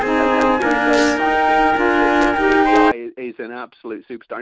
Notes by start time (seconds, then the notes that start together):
0.00 C4 D#4 G#4 G#5
0.59 A#3 D4 A#4
1.16 D#4 G5
1.75 D4 F4 G#5
2.35 D#4 G4 G5
2.65 G#4 C5